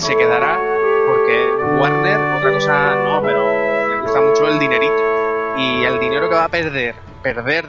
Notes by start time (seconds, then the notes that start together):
0.00 A3 E4 A4 C#5
0.40 F#4
0.81 G4
1.57 D3 F#4 D5
2.41 G3 G4 B4
2.82 F#4
3.19 G#3 E4 E5
4.04 A3 A4 C#5